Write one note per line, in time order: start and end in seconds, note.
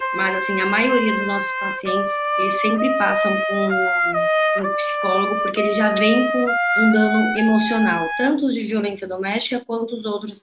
0.00 1.84 C5
1.85 2.77 D5
2.77 3.69 D#5
3.69 4.13 F5
4.13 4.59 D#5
4.62 5.55 D5
5.56 6.46 D#5
6.46 6.91 F5
6.91 7.36 F#5
7.36 8.29 G#5